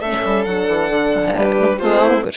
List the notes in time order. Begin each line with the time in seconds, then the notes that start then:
0.00 A3 C#4 A4 E5
0.24 G3
0.44 F#3 D4 F#5
0.68 E3
0.89 D3
1.35 G3 G4 B4
1.78 A3 C4 F4 C5
2.01 E4